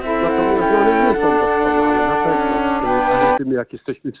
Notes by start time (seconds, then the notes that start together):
0.00 C4 E4 A4 E5
0.29 F#5
0.58 C#4 G5
1.12 D4 F#5
2.28 C#4
2.83 B3 B4 G5